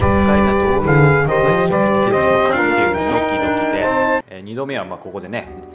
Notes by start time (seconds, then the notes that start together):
0.00 G3 G4 B4 D5
0.84 D3 G#4 F5
1.25 D#3 G4 C5 D#5
1.48 F3
1.68 G3 B4 D5
2.11 C4 C5 D#5
2.52 D4 F4 A#4 F5
2.94 D#4 G5
3.38 D4
3.80 C4 C5 A5